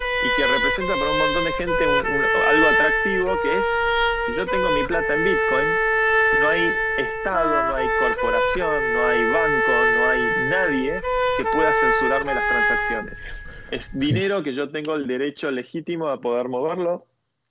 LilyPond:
\new Staff \with { instrumentName = "oboe" } { \time 4/4 \tempo 4 = 147 b'2 c''2 | b'4 a'2. | ais'2. b'4 | a'1~ |
a'2 e'4 a'4 | b'4 a'2.~ | a'2. b'4 | a'2 gis'2 | }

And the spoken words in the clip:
y que representa para un montón de gente algo atractivo que es, si yo tengo mi plata en Bitcoin, no hay Estado, no hay corporación, no hay banco, no hay nadie que pueda censurarme las transacciones. Es dinero que yo tengo el derecho legítimo a poder moverlo,